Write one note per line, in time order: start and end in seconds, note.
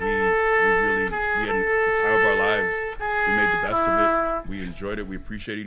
0.00 1.10 A4
1.10 1.47 G#4
1.47 2.95 A4
2.99 3.70 G#4
3.70 4.44 E4